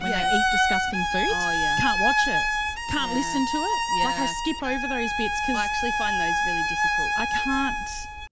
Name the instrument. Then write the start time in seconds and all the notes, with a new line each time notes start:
violin
0.00 F#5
0.92 G#5
2.76 A#5
4.64 G#5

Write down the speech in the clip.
When Yeah. they eat disgusting foods, Oh, yeah. can't watch it. Can't Yeah. listen to it. Yeah. Like I skip over those bits because I actually find those really difficult. I can't